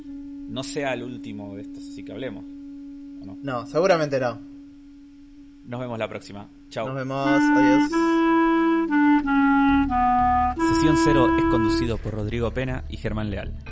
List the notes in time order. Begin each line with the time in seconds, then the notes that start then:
0.00 C#4
7.22 D4
7.89 E4
8.88 D4
9.23 C#4
9.87 B3
10.56 E4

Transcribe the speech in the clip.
no sea el último de estos, así que hablemos. ¿o no? no, seguramente no. Nos vemos la próxima. Chao. Nos vemos. Adiós. Sesión Cero es conducido por Rodrigo Pena y Germán Leal.